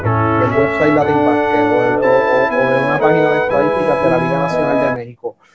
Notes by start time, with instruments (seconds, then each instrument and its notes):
0.00 tuba A2, trombone C#4, horn E4, trumpet A4
0.50 tuba A3, horn A4, trumpet E5
1.00 trombone D4, tuba D4, trumpet F#5
2.01 tuba C#4, trombone E4, trumpet A5
2.49 tuba B3, horn B4, trumpet G#5
2.77 horn C#5
2.98 tuba A3, trombone D#4, horn B4, trumpet F#5
3.49 tuba G#3, trombone E4, trumpet G#5
3.73 tuba F#3
4.00 tuba E3
4.27 horn C#5
4.47 tuba B3, horn D#5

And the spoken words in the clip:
del website Latin Basket, o o, de, una página de estadísticas de la Liga Nacional de México,